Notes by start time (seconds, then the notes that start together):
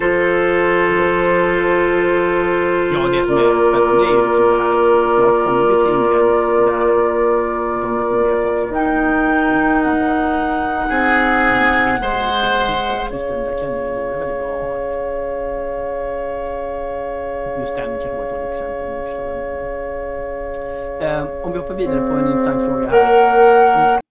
0.00 F3 F4 A4 C5
3.25 A#3 A#4 D5
8.69 D#4 G5
9.82 F#5
10.88 C4 G#4
11.97 G#3 G#4 C5
13.06 C#4 C#5 F5
21.83 C4
22.89 A#3 A#4 F#5